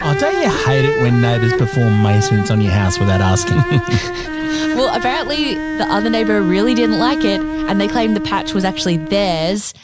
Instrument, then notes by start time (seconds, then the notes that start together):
cello
0.00 G4
0.55 A4
1.08 G4
1.32 F#4
1.60 G4
2.65 F4
4.24 D#4
4.79 F4
5.31 D#4